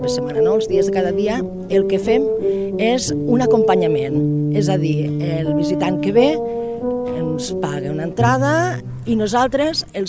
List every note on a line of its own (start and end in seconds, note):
0.00 0.33 B3
0.33 0.68 A3
0.70 1.36 G3
1.36 1.70 F#3
1.70 2.04 G3
2.05 2.39 A3
2.40 2.71 G3
2.71 3.05 F#3
3.07 3.41 D3
3.43 4.08 A3
4.08 5.45 D3
5.45 6.13 D4
6.15 6.80 A#3
6.80 7.48 B3
7.48 8.16 F#3
8.18 8.86 B2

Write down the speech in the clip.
de setmana no, els dies de cada dia, el que fem és un acompanyament. És a dir, el visitant que ve ens paga una entrada i nosaltres el